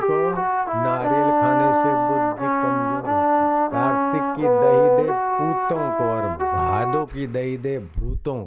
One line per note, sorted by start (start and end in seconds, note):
0.00 0.34 G4
0.35 0.66 F#4
0.66 1.00 E4
1.01 2.36 D4
2.36 3.03 C#4
3.05 3.70 D4
3.70 4.38 C#4
4.40 5.07 B3
5.07 5.74 F#4
5.75 6.39 E4
6.39 7.06 F#4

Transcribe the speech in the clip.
को नारियल खाने से बुद्धि कमज़ोर होती। कार्तिक की दही दे पूतों को और भादो की दही दे भूतों